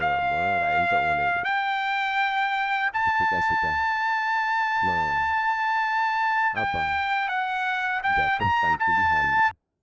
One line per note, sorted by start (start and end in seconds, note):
0.00 1.44 F5
1.44 2.90 G5
2.93 6.55 A5
6.55 7.28 G5
7.28 8.01 F#5
8.03 8.39 G5
8.39 8.76 A#5
8.79 9.51 A5